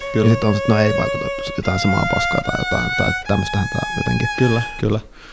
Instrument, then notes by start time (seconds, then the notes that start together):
violin
0.00 C#5
1.63 F5
2.43 F#5
3.25 G#5